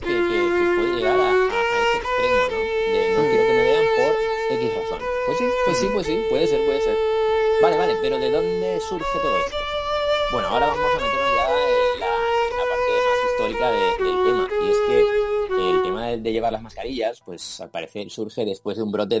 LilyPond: \new Staff \with { instrumentName = "violin" } { \time 4/4 \tempo 4 = 120 f'2 fis'4 ais'4 | b'4 a'2.~ | a'2 b'2 | a'1~ |
a'2 cis''4 d''4~ | d''4 ais'8 b'8 cis''4 b'4 | ais'4 b'2 ais'4 | fis'4 gis'2 fis'4 | }